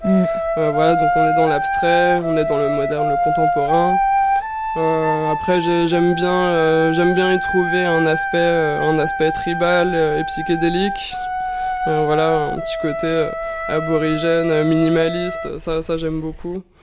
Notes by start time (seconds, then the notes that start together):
0.00 E5
0.72 F5
1.45 G5
2.20 E5
2.95 F5
3.67 G5
4.40 A5
5.90 G5
11.08 F#5
12.56 E5